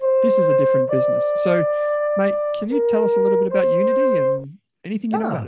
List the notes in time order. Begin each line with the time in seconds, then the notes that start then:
0.00 C5
0.88 D5
2.70 A#4
3.50 C5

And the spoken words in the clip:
This is a different business. So, mate, can you tell us a little bit about Unity and anything you know about